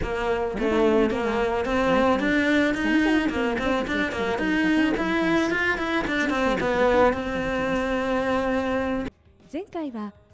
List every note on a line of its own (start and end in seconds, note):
0.02 0.57 A#3
0.59 1.10 A3
1.10 1.65 A#3
1.65 2.19 C4
2.19 2.74 D4
2.74 3.29 D#4
3.29 3.57 A#3
3.58 3.86 C4
3.87 4.12 D4
4.12 4.38 A#3
4.38 4.93 D#4
4.97 5.50 E4
5.50 5.77 F4
5.77 6.05 E4
6.07 6.29 D4
6.29 6.57 C4
6.60 7.13 B3
7.13 9.06 C4